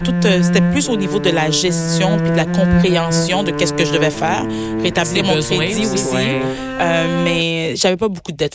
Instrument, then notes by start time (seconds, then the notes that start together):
cello
0.00 F3
0.83 D3
1.66 E3
2.46 F3
2.88 E3
3.32 D3
4.13 A2
4.91 A#2
5.75 C3
6.56 C4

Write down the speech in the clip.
Tout, euh, c'était plus au niveau de la gestion puis de la compréhension de qu'est-ce que je devais faire, rétablir mon crédit aussi, aussi. ouais. Euh, mais j'avais pas beaucoup de dettes.